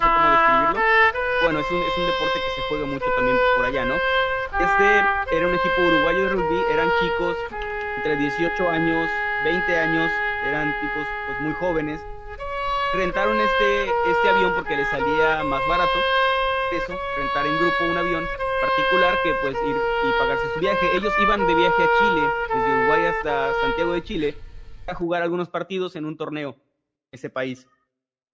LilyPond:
\new Staff \with { instrumentName = "oboe" } { \time 4/4 \tempo 4 = 80 e'4 a'8 b'8 c''2 | b'4 c''4 g'4 c''4~ | c''8 ais'4. gis'2~ | gis'1~ |
gis'8 cis''4 c''4 ais'4 gis'8 | ais'8 c''2 cis''4.~ | cis''8 c''4. ais'4. c''8 | d''8 ais'4. a'4 ais'4 | }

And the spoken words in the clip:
sé cómo describirlo. Bueno, es un, es un deporte que se juega mucho también por allá, ¿no? Este era un equipo uruguayo de rugby, eran chicos entre 18 años, 20 años, eran tipos pues muy jóvenes. Rentaron este, este avión porque les salía más barato, eso, rentar en grupo un avión particular que pues ir y pagarse su viaje. Ellos iban de viaje a Chile, desde Uruguay hasta Santiago de Chile, a jugar algunos partidos en un torneo en ese país.